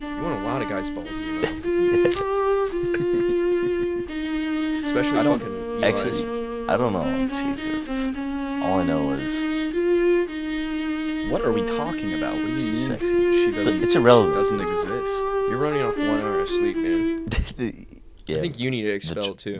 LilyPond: \new Staff \with { instrumentName = "viola" } { \time 4/4 \tempo 4 = 111 d'2 dis'4 f'4 | g'4 f'2~ f'8 dis'8~ | dis'4 d'4 ais2~ | ais4 c'8 cis'8 dis'8 c'8 cis'4~ |
cis'4 dis'4 f'4 dis'4~ | dis'4 ais4 dis'2 | f'4 dis'8 f'8 g'4 gis'8 g'8~ | g'4 gis'8 d'8 g'8 f'8 e'4 | }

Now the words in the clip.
You want a lot of guys' balls in your mouth. Yeah. Especially I don't- fucking Eli's. Actually, I don't know if she exists. All I know is What are we talking about? What do you She's mean? sexy. She doesn't. it's irrelevant, She doesn't dude. exist. You're running off one hour of sleep, man. the, I think you need to the, expel tr- too.